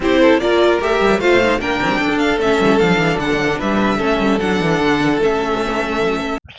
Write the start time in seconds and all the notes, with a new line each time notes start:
0.00 C4 E4 G4 C5
0.20 A4
0.37 A#3 F4 A#4 D5
0.80 A3 G4 E5
1.00 G3
1.19 A3 F4 C5 F5
1.42 D#4
1.59 A#3 D4 A#4 G5
1.81 C4
1.99 D4 A4
2.18 F5
2.38 A3 C#4 E5
2.60 G3
2.78 F3 D4 F5
2.97 E3
3.18 D3 F#5
3.58 G3 B4 E5
3.98 A3 C#4 A4
4.19 G3
4.39 F#3 D4 F#5
4.60 E3
4.79 D3
5.17 A3 C#4 E5